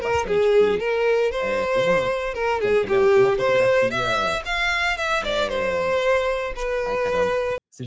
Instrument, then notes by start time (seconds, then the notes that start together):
violin
0.00 A#4
0.27 G#4
0.79 A#4
1.31 C5
2.34 A#4
2.60 G#4
2.88 G4
3.38 C5
3.90 E5
4.45 F5
4.97 E5
5.24 D5
5.49 C5
6.55 B4